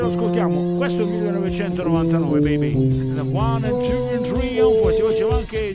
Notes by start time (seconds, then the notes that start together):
0.00 F3
1.81 E3
2.27 D3
2.73 C3
3.63 B3
4.54 A3